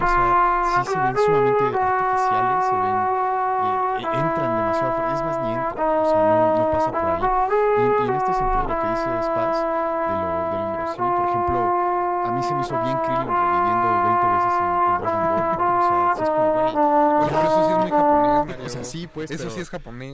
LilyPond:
\new Staff \with { instrumentName = "trombone" } { \time 4/4 \tempo 4 = 104 f'4. fis'8 gis'4 fis'4~ | fis'2. e'4~ | e'2 dis'2 | e'8 fis'8 gis'4 fis'4 e'4~ |
e'2. f'4~ | f'2 e'4 f'4~ | f'2 e'4 f'4 | dis'4 d'4 dis'4 d'4 | }